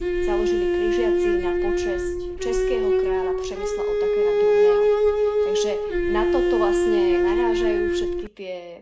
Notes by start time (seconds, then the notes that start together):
0.01 F4
2.39 F#4
3.55 G#4
5.90 F4